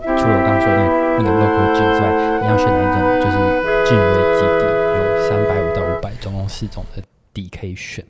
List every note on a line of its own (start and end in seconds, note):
0.00 0.62 C4
0.00 2.43 E4
0.00 1.20 E5
0.06 1.24 G4
0.62 1.22 B3
1.22 2.42 A3
1.22 2.41 C5
1.22 3.62 F#5
2.41 3.61 B3
2.41 3.63 D#4
2.41 6.00 B4
3.61 6.01 E3
3.61 6.03 G#4
3.61 6.04 E5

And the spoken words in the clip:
除了我刚刚说的那个、那个 local gin 之外，你要选哪一种？就是 gin 为基底，有三百五到五百，总共四种的底可以选。